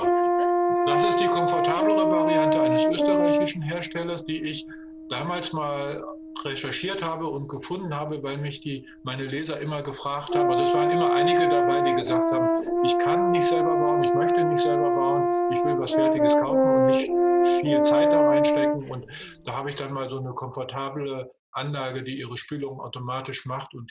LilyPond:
\new Staff \with { instrumentName = "horn" } { \time 4/4 \tempo 4 = 102 f'2. dis'4~ | dis'4 d'4 dis'2~ | dis'1~ | dis'1~ |
dis'4. f'2~ f'8~ | f'8 e'4 f'2~ f'8~ | f'2. dis'8 d'8 | c'4 f'4 d'2 | }